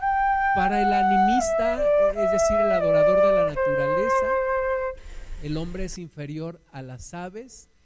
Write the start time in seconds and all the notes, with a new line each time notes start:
0.00 G5
0.69 F#5
1.40 E5
1.76 D5
2.14 E5
2.80 D5
3.55 C5